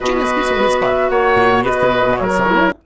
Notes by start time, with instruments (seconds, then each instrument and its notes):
0.00 bassoon B2, clarinet F#4, oboe B4, flute D#5
0.56 bassoon B3
0.82 flute E5
1.09 bassoon A#3, oboe C#5, flute F#5
1.62 bassoon B3, oboe B4, flute D#5
2.16 bassoon F#3, oboe A#4, flute C#5
2.45 clarinet E4